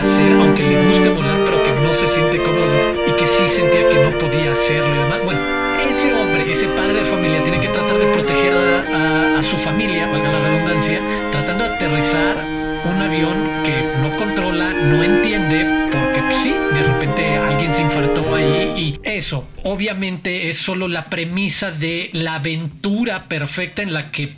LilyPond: <<
  \new Staff \with { instrumentName = "violin" } { \time 4/4 \tempo 4 = 102 g'4 d''4 dis''4 d''4 | dis''4 d''4 c''4 d''4~ | d''4 f''4 g''4 dis''4~ | dis''2 f''4 g''4 |
gis''2. f''4~ | f''4 g''2.~ | g''4 gis''4 g''4 gis''4 | g''4 f''2 dis''4 | }
  \new Staff \with { instrumentName = "violin" } { \time 4/4 d'4 a'4 ais'2 | c''4 ais'4 c''4 ais'4~ | ais'4 g'2.~ | g'4 c''4 cis''8 c''8 ais'4 |
c''1 | ais'1~ | ais'2. c''4 | g'4 c''4 ais'8 gis'8 g'4 | }
  \new Staff \with { instrumentName = "viola" } { \time 4/4 ais4 d'4 g'4 f'4~ | f'1~ | f'4 d'2 dis'4~ | dis'4 gis'2 dis'4~ |
dis'1 | d'4 dis'2.~ | dis'4 f'4 dis'2~ | dis'2 d'4 ais4 | }
  \new Staff \with { instrumentName = "cello" } { \time 4/4 g4 fis4 g8 a8 ais4 | a4 ais4 a4 ais4~ | ais4 b2 c'4~ | c'4 gis4 cis'4 dis'4 |
gis1 | ais4 dis2. | dis'4 d'4 dis'4 c'4 | ais4 gis4 ais4 dis4 | }
>>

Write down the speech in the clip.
hacer, aunque le guste volar, pero que no se siente cómodo y que sí sentía que no podía hacerlo y demás. Bueno, ese hombre, ese padre de familia, tiene que tratar de proteger a, a su familia, valga la redundancia, tratando de aterrizar un avión que no controla, no entiende, porque pues, sí, de repente alguien se infartó ahí y eso obviamente es solo la premisa de la aventura perfecta en la que